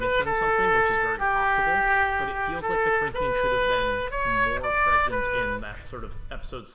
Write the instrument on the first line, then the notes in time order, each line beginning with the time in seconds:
oboe
0.00 B4
0.25 A4
1.19 G4
2.62 A4
3.14 B4
4.11 C#5
4.63 D5
5.10 B4